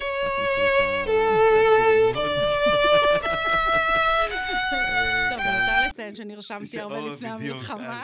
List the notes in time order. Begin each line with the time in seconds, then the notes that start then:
0.00 C#5
1.06 A4
2.14 D5
3.22 E5
4.30 F#5
5.37 G5